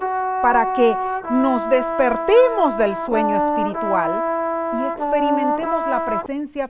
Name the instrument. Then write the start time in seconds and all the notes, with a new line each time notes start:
trombone
0.00 F#4
1.23 E4
3.12 D4
3.73 E4
4.98 D4
5.62 E4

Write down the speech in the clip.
para que nos despertemos del sueño espiritual y experimentemos la presencia